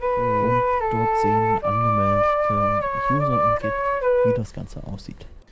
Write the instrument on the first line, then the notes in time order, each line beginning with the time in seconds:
flute
0.00 B4
0.79 A4
1.61 D5
2.81 C#5
3.19 D5
3.61 C#5
4.01 B4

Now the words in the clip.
mhm. und dort sehen angemeldete User im Git, wie das Ganze aussieht.